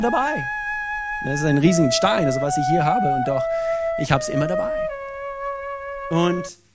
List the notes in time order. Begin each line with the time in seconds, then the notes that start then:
0.00 G#5
1.63 E5
2.45 F#5
3.25 E5
4.09 D#5
4.89 C#5